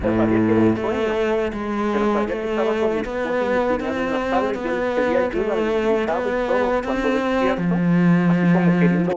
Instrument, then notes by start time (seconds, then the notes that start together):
cello
0.02 A2
0.76 A3
1.52 G#3
2.28 A3
3.04 B3
3.80 C4
4.54 B3
5.33 A3
6.08 B3
6.83 C4
7.57 F3